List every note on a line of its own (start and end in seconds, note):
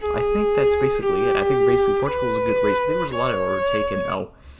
0.00 1.02 G#4
1.02 2.05 G4
2.06 3.10 B4
3.12 4.15 C#5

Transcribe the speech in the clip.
I think that's basically it. I think basically Portugal was a good race. I think there was a lot of overtaken though,